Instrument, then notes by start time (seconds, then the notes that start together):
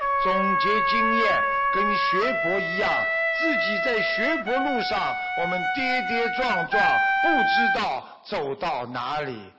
trumpet
0.00 C#5
2.21 E5
4.46 F#5
6.70 G5